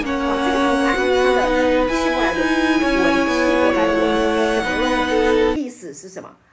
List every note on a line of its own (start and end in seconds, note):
0.00 0.92 A#3
0.00 0.93 C#4
0.00 0.97 C#5
0.00 1.87 F#5
0.93 1.88 B3
0.93 1.39 F#4
0.93 2.80 B4
1.42 1.89 D#4
1.87 2.34 E4
1.87 4.62 E4
1.87 3.72 G#5
2.34 2.80 D#4
2.80 3.27 C#4
2.80 4.64 C#5
3.27 3.73 B3
3.73 4.63 A3
3.73 5.56 F#5
4.62 5.56 B3
4.62 5.55 D#4
4.62 5.10 B4
5.10 5.56 A4